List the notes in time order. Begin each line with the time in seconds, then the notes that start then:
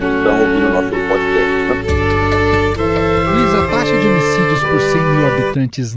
0.00 F#3 A3 C#4 F#4
0.91 C#4 F#4 A4
1.82 A4 D5
1.89 D4
2.75 E3 A4 C5 E5
3.25 G4
3.67 D3 A4 D5
4.60 G3 G4 B4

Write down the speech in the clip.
que estão ouvindo o nosso podcast. Né? Luiz, a taxa de homicídios por 100 mil habitantes